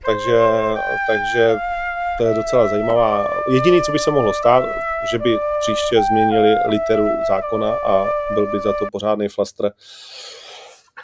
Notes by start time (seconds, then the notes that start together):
0.03 C5
0.74 G5
1.47 F5
2.22 E5
2.95 D5
4.42 E5
5.19 D5
5.95 G5
6.31 F5
6.67 E5
7.41 D5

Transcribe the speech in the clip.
Takže, takže to je docela zajímavá. Jediný, co by se mohlo stát, že by příště změnili literu zákona a byl by za to pořádný flastr.